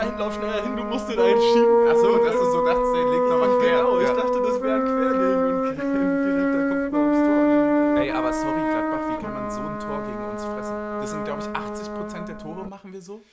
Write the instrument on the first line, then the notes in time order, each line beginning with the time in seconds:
bassoon
0.00 G#3
1.15 A#3
2.30 B3
4.59 C4
5.76 C#4
6.91 D4
8.07 D#4
9.21 G#3